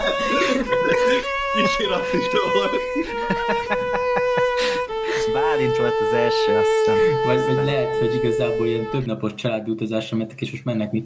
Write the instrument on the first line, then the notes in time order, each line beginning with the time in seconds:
violin
0.00 C#5
0.65 B4
1.22 C#5
1.82 B4
3.07 A#4
3.66 B4
4.87 A4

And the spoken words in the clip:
Kicsi rasszista volt. Bálint volt az első, azt hiszem. Vagy, vagy lehet, hogy igazából ilyen több napos családi utazásra mentek, és most mennek, mit